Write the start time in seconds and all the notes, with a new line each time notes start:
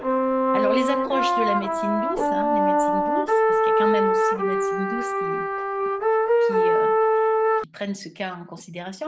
0.00 C4
1.10 F4
1.63 E4
2.18 D4
3.27 A4
4.38 G4
6.00 A4
6.27 A#4
6.53 A4